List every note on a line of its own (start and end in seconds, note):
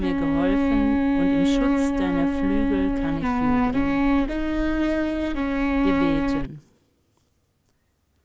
0.00 3.21 C#4
3.21 3.73 B3
3.73 4.27 C#4
4.29 5.34 D#4
5.34 6.41 C#4